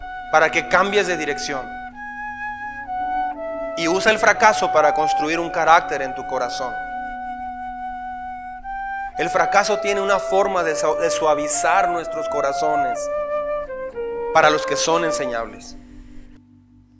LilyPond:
\new Staff \with { instrumentName = "flute" } { \time 4/4 \tempo 4 = 125 fis''1 | gis''2 fis''4 e''4~ | e''4 fis''4 g''4 fis''4~ | fis''1~ |
fis''2 g''4 fis''4 | e''2 d''2 | f''4 e''4 f''4 d''4~ | d''8 c''8 ais'4 c''4 d''4 | }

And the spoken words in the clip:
para que cambies de dirección. Y usa el fracaso para construir un carácter en tu corazón. El fracaso tiene una forma de, suavizar nuestros corazones para los que son enseñables.